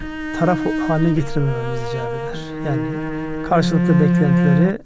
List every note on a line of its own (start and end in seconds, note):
0.00 1.16 D#4
1.19 2.33 A#3
2.33 3.51 D#3
3.51 4.69 F3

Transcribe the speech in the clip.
taraf haline getirmememiz icap eder. Yani karşılıklı beklentileri